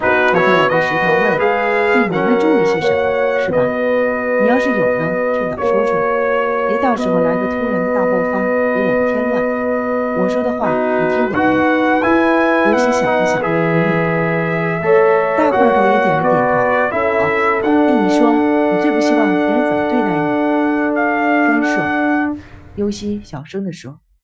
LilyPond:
<<
  \new Staff \with { instrumentName = "trumpet" } { \time 4/4 \tempo 4 = 86 b'8 cis''8 dis''4 f''4 fis''4~ | fis''4 dis''2. | cis''2 dis''2~ | dis''2.~ dis''16 b'8.~ |
b'16 fis''4 gis''4 fis''4 e''8.~ | e''2~ e''16 fis''4 d''8.~ | d''16 e''4 fis''2~ fis''8.~ | fis''2 f''4 fis''4 | }
  \new Staff \with { instrumentName = "horn" } { \time 4/4 fis'4 b'2 ais'4 | cis''4 b'2. | cis''2 b'2~ | b'2.~ b'16 fis'8.~ |
fis'16 b'2.~ b'8.~ | b'4~ b'16 cis''2 b'8.~ | b'16 a'2.~ a'8.~ | a'1 | }
  \new Staff \with { instrumentName = "trombone" } { \time 4/4 dis'8 e'8 fis'4 gis'4 cis'4 | fis'1~ | fis'1~ | fis'2.~ fis'16 dis'8.~ |
dis'16 fis'4 e'4. dis'8 gis'8.~ | gis'4~ gis'16 a'4 fis'4.~ fis'16~ | fis'16 e'4 d'2~ d'8.~ | d'1 | }
  \new Staff \with { instrumentName = "tuba" } { \time 4/4 b4. ais8 gis4 fis4 | ais4 b2. | ais2 b2~ | b1~ |
b16 dis'4 e'4 b4 e8.~ | e4~ e16 a4 ais4 b8.~ | b16 cis'4 d'2~ d'8.~ | d'1 | }
>>